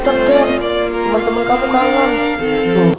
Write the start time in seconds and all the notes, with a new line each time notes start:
0.00 A3 C4 F4 C5
0.31 D5
0.44 D#5
0.59 A#3 D5
0.90 A#4
1.17 F5
1.49 C4
1.78 D4 A#4
2.38 D#3 C4 A4
2.65 F3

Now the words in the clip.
entertain. Teman-teman kamu kangen. Tuh,